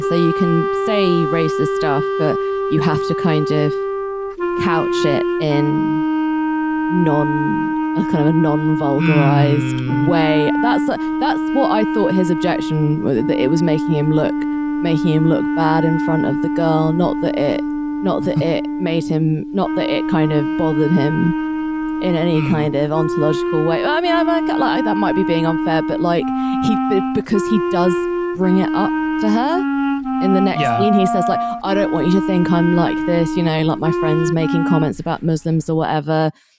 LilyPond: \new Staff \with { instrumentName = "clarinet" } { \time 4/4 \tempo 4 = 55 g'1 | f'4 dis'2.~ | dis'4 d'4 dis'2 | d'1~ |
d'2 dis'2~ | dis'4 f'4 dis'2 | c'4 f'4 dis'4 cis'8 c'8 | ais4 dis'2 f'8 cis'8 | }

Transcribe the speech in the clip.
So you can say racist stuff, but you have to kind of couch it in non a kind of a non-vulgarized mm. way that's that's what i thought his objection was that it was making him look making him look bad in front of the girl not that it not that it made him not that it kind of bothered him in any mm. kind of ontological way i mean i'm like, like that might be being unfair but like he because he does bring it up to her in the next yeah. scene he says like i don't want you to think i'm like this you know like my friends making comments about muslims or whatever